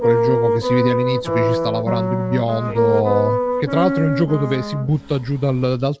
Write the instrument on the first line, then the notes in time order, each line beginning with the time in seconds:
bassoon
0.00 A#3
0.60 B3
1.24 E3
1.84 F#3
2.46 G#3
2.73 A#3
3.02 B3
3.65 C#4
4.26 G#3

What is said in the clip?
Quel gioco che si vede all'inizio che ci sta lavorando il biondo. Che tra l'altro è un gioco dove si butta giù dal, dal